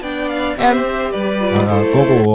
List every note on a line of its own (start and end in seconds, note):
0.00 0.56 B3
0.00 0.57 D4
0.00 0.58 D5
0.00 0.28 G5
0.28 0.56 F5
0.56 1.12 C4
0.56 1.40 G4
0.56 1.11 C5
0.56 1.11 E5
1.11 1.68 G3
1.11 1.67 B4
1.11 1.67 D5
1.40 1.68 F4
1.68 2.24 A3
1.68 2.25 E4
1.68 2.25 A4
1.68 2.25 C5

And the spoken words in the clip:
jah. aga kogu